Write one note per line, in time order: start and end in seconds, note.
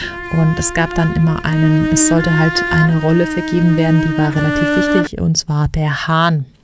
0.01 1.45 F4
1.45 2.17 D#4
2.17 2.88 F4
2.88 4.32 D#4
4.33 5.05 D4